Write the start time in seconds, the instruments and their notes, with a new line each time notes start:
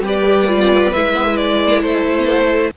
0.00 cello G3, viola G4, violin B4
0.07 violin D5
0.47 viola F4
0.93 cello G#3, viola E4, violin E5
1.36 violin D5
1.81 cello A3, violin A4 C5